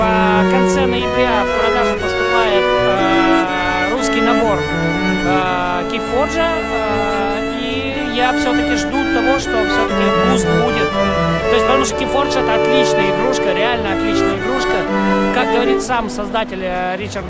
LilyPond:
<<
  \new Staff \with { instrumentName = "violin" } { \time 4/4 \tempo 4 = 121 cis''2 dis''4 e''4 | fis''4 d''4 e''4 fis''4 | e''4 fis''2 e''4~ | e''1 |
fis''2 g''4 fis''4 | e''4 fis''8 g''8 e''2 | d''1 | e''4 fis''4 e''2 | }
  \new Staff \with { instrumentName = "violin" } { \time 4/4 ais'2 b'2 | cis''4 b'4 a'2~ | a'1~ | a'1~ |
a'2.~ a'8 b'8 | cis''4 d''2 cis''4 | a'1~ | a'8 g'8 fis'4 b'4 a'8 g'8 | }
  \new Staff \with { instrumentName = "viola" } { \time 4/4 fis'2. gis'4 | fis'2 e'4 d'4 | cis'4 d'2 cis'4~ | cis'1 |
d'2 e'4 fis'8 g'8 | a'2 b'4 a'8 g'8 | fis'1 | e'4 d'2 cis'4 | }
  \new Staff \with { instrumentName = "cello" } { \time 4/4 fis2 b4 ais8 gis8 | ais4 b4 cis'4 d'4 | a4 d8 e8 fis8 d8 a4~ | a1 |
d'2 cis'4 d'4 | g8 fis8 e8 d8 g8 e8 a4 | d1 | cis'4 d'4 g4 a4 | }
>>